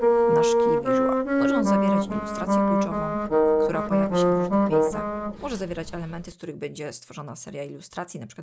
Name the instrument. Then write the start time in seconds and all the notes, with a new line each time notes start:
bassoon
0.00 A#3
0.84 C4
1.25 C#4
1.63 G3
2.09 G#3
2.46 G3
2.90 G#3
3.29 D#3
3.72 G#3
3.89 G3
4.09 F3
4.49 G3
4.69 D#3
4.91 G#3